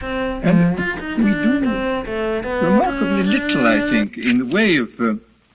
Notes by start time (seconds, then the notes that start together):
0.01 C4
0.42 F3
0.77 F4
0.99 D#4
1.22 D4
1.64 C4
2.05 A3
2.43 B3
2.85 C#4
3.25 D4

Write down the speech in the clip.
And we do remarkably little, I think, in the way of, uh,